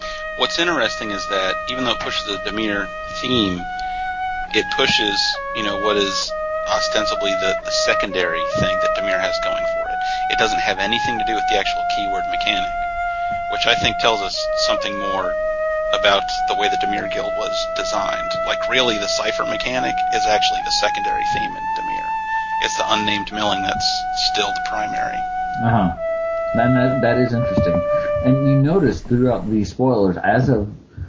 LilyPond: \new Staff \with { instrumentName = "flute" } { \time 4/4 \tempo 4 = 67 dis''1 | fis''4 gis''4 cis''4 dis''4 | e''8 dis''8 cis''8 dis''8 e''4 fis''4 | gis''8 fis''8 f''2. |
dis''8 cis''8 dis''4 fis''4 e''4~ | e''2 fis''4 gis''4 | a''2 fis''2~ | fis''4 e''4. d''4. | }